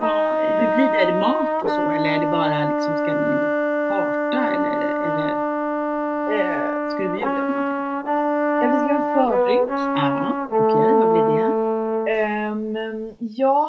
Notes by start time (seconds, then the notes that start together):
0.00 D#4
1.66 D4
7.23 C#4
8.04 D4
9.29 B3
9.67 C#4
10.49 A3